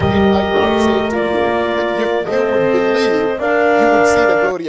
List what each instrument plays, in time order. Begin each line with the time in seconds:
0.00 double bass G3, horn G4 A#4, clarinet D#5
0.60 double bass A3
1.11 double bass A#3, horn F4, clarinet D5
2.25 double bass C4, horn A4 D#5, clarinet C5
3.38 double bass D4, horn A#4 D5, clarinet F5